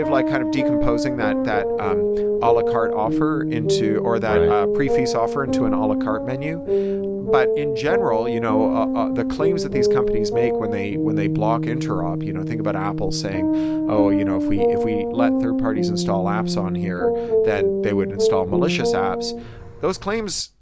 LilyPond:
\new Staff \with { instrumentName = "tuba" } { \time 4/4 \tempo 4 = 99 dis'4 d'4 c'8 ais8 gis4 | ais4 dis4 g4 gis4 | ais4 c'4 cis'4 g4 | a4 ais4 c'4. g8 |
gis4 ais4 dis2~ | dis2 dis'4 d'4 | ais4 c'4 f2 | ais8 a8 g4 a8 f8 ais4 | }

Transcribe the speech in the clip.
of like kind of decomposing that that um, a la carte offer into or that Right. uh, prix fixe offer into an a la carte menu but in general, you know, uh, uh, the claims that these companies make when they when they block interop, you know, think about Apple saying, "Oh, you know, if we if we let third parties install apps on here, then they would install malicious apps." Those claims